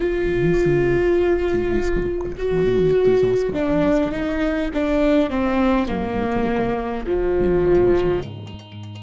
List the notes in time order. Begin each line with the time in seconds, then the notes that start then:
0.00 F4
2.37 F#4
3.53 D4
4.11 D#4
4.73 D4
5.29 C4
5.87 A#3
7.06 F3